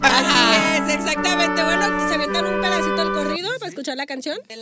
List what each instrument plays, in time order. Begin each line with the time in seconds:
0.00 bassoon G3, clarinet C#4, oboe E4, flute A4
1.12 bassoon F#3, clarinet D4, oboe A4, flute D5
2.24 bassoon G3, clarinet G4, oboe B4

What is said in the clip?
Así es, exactamente. Bueno, se avientan un pedacito del corrido para escuchar la canción.